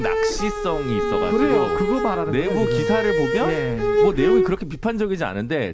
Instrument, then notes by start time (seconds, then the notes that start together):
viola
0.00 A4
0.38 G#4
2.45 A#4
3.78 G#4
4.17 F#4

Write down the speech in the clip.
낚시성이 있어가지고 그래요. 그거 말하는 거예요. 내부 지금. 기사를 보면 예. 뭐 내용이 그렇게 비판적이지 않은데